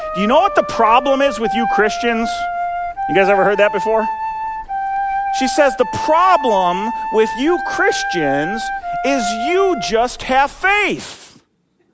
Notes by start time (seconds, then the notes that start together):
0.00 D#5
0.28 D5
1.42 G5
1.81 F5
2.95 G5
3.53 A5
4.67 G5
5.78 A5
7.45 G5
8.81 F5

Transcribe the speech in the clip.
Do you know what the problem is with you Christians? You guys ever heard that before? She says, The problem with you Christians is you just have faith.